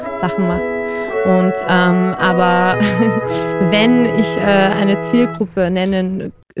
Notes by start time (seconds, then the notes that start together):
0.00 C#4 E4 G#4 E5
0.55 B3
1.09 A3 F#4 C#5
1.62 F#3 B4
1.87 A4
2.17 B3 B4 D#5
2.71 B2 G#4
2.96 A4
3.21 E3 G#4
3.28 E5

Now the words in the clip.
Sachen machst. Und ähm, aber wenn ich äh, eine Zielgruppe nennen